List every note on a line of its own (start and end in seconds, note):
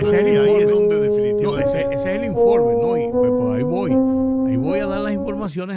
0.00 1.54 G#3
1.56 2.34 C#4
2.34 3.12 A#3
3.12 3.88 B3
3.88 4.65 C4
4.65 5.44 C#4